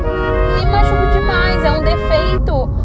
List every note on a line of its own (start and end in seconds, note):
0.00 0.59 D#3
0.00 0.63 F#4
0.00 0.32 A#4
0.00 0.61 D#5
0.32 0.62 C5
0.61 1.21 C#3
0.61 1.23 G#4
0.61 1.80 C#5
0.61 1.20 F5
1.21 1.80 F#3
1.21 1.79 A#4
1.21 2.38 D#5
1.79 2.38 G#3
1.79 2.09 G#4
1.79 2.38 C5
2.13 2.38 F#4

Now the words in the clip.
me machuco demais, é um defeito